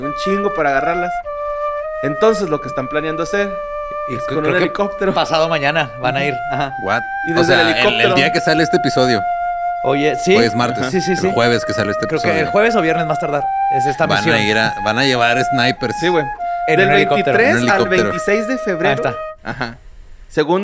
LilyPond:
\new Staff \with { instrumentName = "flute" } { \time 4/4 \tempo 4 = 99 d''4 f''4 d''4 dis''4 | d''1~ | d''2 f''4 g''4~ | g''4 f''2.~ |
f''2 g''8 f''8 dis''4 | f''2 g''4 gis''4~ | gis''4 f''4 gis''4 f''4~ | f''4 dis''2. | }